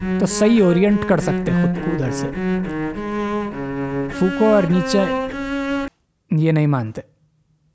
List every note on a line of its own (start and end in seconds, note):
0.00 0.28 F#3
0.28 0.57 G#3
0.58 0.88 A#3
0.90 1.19 G#3
1.20 1.45 F#3
1.45 1.75 F3
1.79 2.03 D#3
2.03 2.33 C#3
2.35 2.64 F#3
2.66 2.94 D#3
2.94 3.51 G#3
3.51 4.10 C#3
4.12 4.71 C#4
4.71 5.29 C4
5.32 5.88 C#4